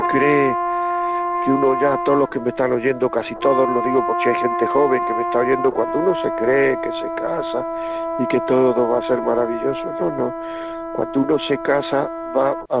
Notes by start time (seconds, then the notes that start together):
0.00 F4
2.31 E4
3.40 F4
5.74 E4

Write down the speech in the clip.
cree que uno ya, todos los que me están oyendo, casi todos lo digo porque hay gente joven que me está oyendo, cuando uno se cree que se casa y que todo va a ser maravilloso, no, no. Cuando uno se casa va a